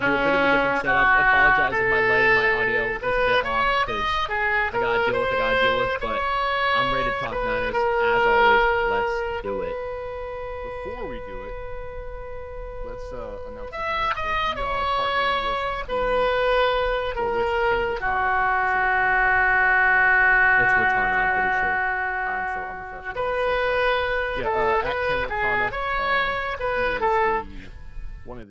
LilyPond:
\new Staff \with { instrumentName = "oboe" } { \time 4/4 \tempo 4 = 70 cis'4 fis'4 a'4. b'8 | cis''8 dis''8 gis'8 ais'8 c''4 cis''4~ | cis''8 b'8 ais'2 b'4~ | b'1 |
e''8 dis''8 cis''4. b'4. | ais'4 fis'2.~ | fis'2. b'4~ | b'8 a'8 b'8 gis'8 cis''4 b'8 a'8 | }